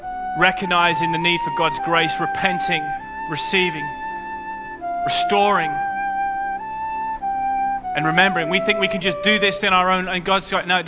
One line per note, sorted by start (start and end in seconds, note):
0.00 0.60 F#5
0.62 1.20 A5
1.20 1.78 A#5
1.78 2.98 G5
2.98 4.78 A5
4.79 5.38 F5
5.38 6.58 G5
6.58 7.18 A5
7.20 7.80 G5
7.81 8.40 F#5
8.40 9.00 E5
9.02 9.62 D5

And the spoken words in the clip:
recognizing the need for God's grace, repenting, receiving, restoring, and remembering. We think we can just do this in our own, and God's like, no, it